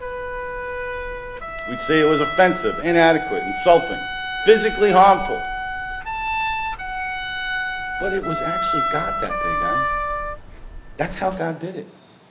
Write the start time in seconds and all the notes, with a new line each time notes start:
0.00 B4
1.40 E5
2.85 F#5
6.05 A5
6.78 F#5
8.21 E5
9.29 D5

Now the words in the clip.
We'd say it was offensive, inadequate, insulting, physically harmful. But it was actually God that day, guys. That's how God did it.